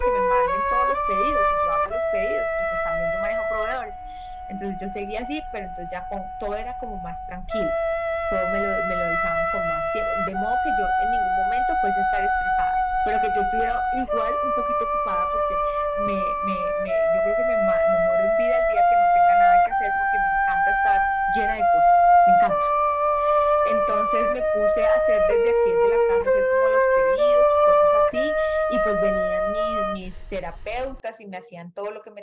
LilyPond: \new Staff \with { instrumentName = "flute" } { \time 4/4 \tempo 4 = 64 b'8 cis''8 d''4 e''2 | fis''1 | e''2. fis''4~ | fis''2. d''4~ |
d''2 e''2 | f''4 g''2 f''4 | d''2 dis''4 ais'4 | c''4 d''4 dis''2 | }